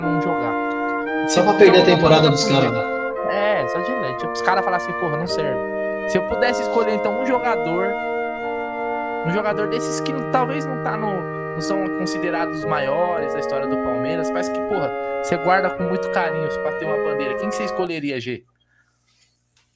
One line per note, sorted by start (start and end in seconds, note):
0.00 1.06 D4
0.00 1.05 F4
0.00 2.11 A#4
0.00 1.05 F5
1.06 2.11 D#4
1.06 2.09 D#4
1.06 2.07 G5
2.07 4.18 A3
2.07 3.16 C4
2.07 4.17 C5
2.07 3.12 F5
3.15 5.25 F4
3.15 4.19 D#5
4.17 5.23 A#3
4.17 6.28 A#4
4.17 5.24 D5
5.25 6.30 G3
5.25 8.41 D#4
5.25 6.30 D#5
6.28 7.36 G#3
6.28 7.33 C5
6.28 9.45 F5
7.33 9.48 A#3
7.33 12.59 A#4
8.41 9.46 D4
9.47 11.57 D#3
9.47 12.61 G4
9.47 14.72 D#5
11.57 12.62 D#4
12.61 13.14 G#3
12.61 15.76 G#4
12.61 13.14 C5
13.14 13.63 A#3
13.14 13.66 C#5
13.63 14.68 C4
13.63 14.72 D#5
14.72 15.78 C#4
14.72 16.84 C#5
14.72 15.77 F5
15.78 16.81 F#3
15.78 16.84 A#4
15.78 17.87 D#5
16.81 17.87 G#3
16.81 17.37 G#4
16.81 17.87 C5
17.37 17.87 F#4